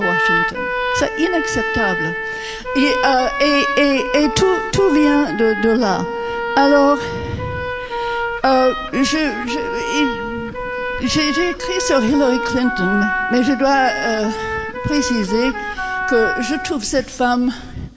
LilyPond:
\new Staff \with { instrumentName = "oboe" } { \time 4/4 \tempo 4 = 114 a'4 b'4 a'2~ | a'4 b'4 cis''4. b'8 | a'4 b'4 gis'4 ais'4~ | ais'2 b'4 ais'4 |
dis''4 cis''8 gis'8 ais'2 | b'4 cis''4 b'4 ais'4 | fis'2 gis'4 a'4 | b'4 ais'8 gis'8 fis'2 | }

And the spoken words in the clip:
Washington. C'est inacceptable. Et, euh, et, et, et tout, tout, vient de, de là. Alors, euh, je, je, j'ai écrit sur Hillary Clinton, mais, je dois euh, préciser que je trouve cette femme